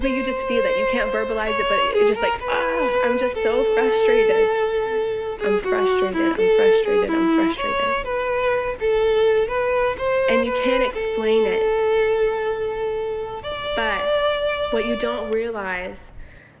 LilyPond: \new Staff \with { instrumentName = "violin" } { \time 4/4 \tempo 4 = 125 c''2. cis''4 | gis'8 ais'8 b'2 a'4~ | a'2.~ a'16 gis'8 fis'16~ | fis'8. e'8 a'4 gis'8 e'4 cis''16~ |
cis''8. b'4. a'4. b'16~ | b'8. c''4 b'4 a'4~ a'16~ | a'1 | d''1 | }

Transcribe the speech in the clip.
but you just feel it. You can't verbalize it, but it's just like, ah, I'm just so frustrated. I'm frustrated. I'm frustrated. I'm frustrated. And you can't explain it. But what you don't realize